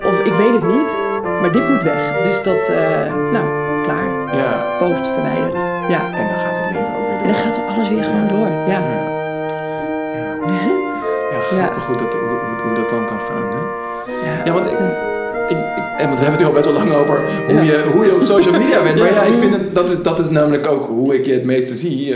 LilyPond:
<<
  \new Staff \with { instrumentName = "trumpet" } { \time 4/4 \tempo 4 = 98 d''4 cis''4 d''8 e''8 f''4 | e''4 d''2 g''4~ | g''4 a''8 g''8 a''4 f''4~ | f''4 g''2.~ |
g''4 f''4 dis''4 d''4~ | d''2. dis''8 f''8 | fis''4 f''2 dis''4~ | dis''2 c''4 cis''4 | }
  \new Staff \with { instrumentName = "horn" } { \time 4/4 ais'4 a'4. cis''8 d''4 | cis''4 a'2 d''4 | c''4. ais'8 c''4 ais'4~ | ais'1~ |
ais'2 c''4 ais'4~ | ais'2. fis'8 gis'8 | ais'1~ | ais'2 gis'2 | }
  \new Staff \with { instrumentName = "trombone" } { \time 4/4 g'8 f'8 e'4 f'8 g'8 a'8 ais'8 | a'8 g'8 f'2. | e'4 f'4 dis'4 d'4~ | d'4 dis'2.~ |
dis'4 f'2.~ | f'2. dis'4~ | dis'2 d'4 g'4~ | g'2 dis'4 cis'4 | }
  \new Staff \with { instrumentName = "tuba" } { \time 4/4 g4 a8 g8 f8 e8 d8 g8 | a4 d4 d'8 c'8 b4 | c'4 f2 ais4~ | ais4 dis2. |
dis'4 d'4 a4 ais4~ | ais2. b4 | ais8 gis8 ais2 dis4~ | dis2 gis4 f4 | }
>>